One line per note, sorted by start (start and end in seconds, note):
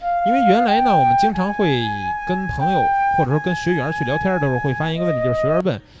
0.00 0.65 F5
0.65 1.31 G5
1.32 2.59 G#5
2.59 3.25 G5
3.28 4.93 G#5
4.95 5.60 D#5